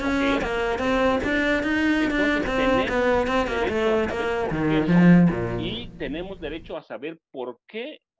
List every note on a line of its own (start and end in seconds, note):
0.00 0.41 C#4
0.41 0.78 A#3
0.78 1.19 C4
1.23 1.63 D4
1.63 2.10 D#4
2.10 2.41 D4
2.46 2.87 C4
2.88 3.27 B3
3.27 3.47 C4
3.47 3.67 A#3
3.68 4.09 A3
4.09 4.50 A#3
4.50 4.87 D#3
4.87 5.28 F3
5.30 5.71 A#2